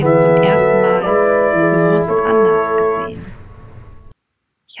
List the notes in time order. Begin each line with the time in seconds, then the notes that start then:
0.00 E3 B3 G#4 E5
0.50 F#3 A4
1.01 G#3 E4 B4 D5
1.52 E3
1.58 G#4
2.07 A3 A4 C#5